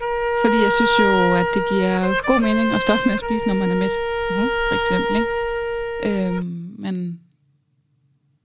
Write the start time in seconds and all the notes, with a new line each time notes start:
0.00 A#4
2.02 C5
2.23 D5
2.41 C5
3.21 A#4